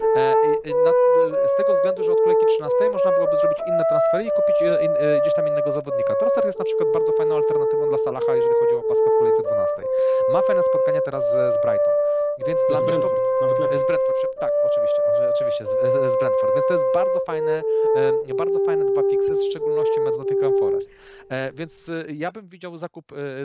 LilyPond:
\new Staff \with { instrumentName = "horn" } { \time 4/4 \tempo 4 = 92 a'4 b'4 cis''4 a'4 | b'8 cis''8 d''8 e''4 d''4.~ | d''4 cis''4 a'2~ | a'8 ais'4 a'4 d''8 c''4~ |
c''4 d''2 c''4~ | c''2 d''2 | c''2~ c''8 ais'8 a'4 | g'2 a'4 g'4 | }